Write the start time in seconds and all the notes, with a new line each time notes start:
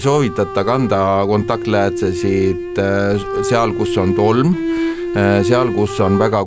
0.02 G4
1.33 F4
3.15 G4
3.60 F4
4.52 E4
4.95 F4
5.86 G4